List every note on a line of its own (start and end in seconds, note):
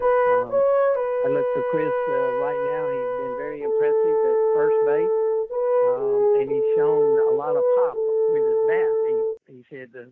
0.00 0.46 B4
0.49 0.95 C#5
0.95 3.59 B4
3.60 5.50 A4
5.50 5.97 B4
5.97 6.45 G#4
6.47 7.43 A4
7.44 7.92 B4
7.94 9.37 A4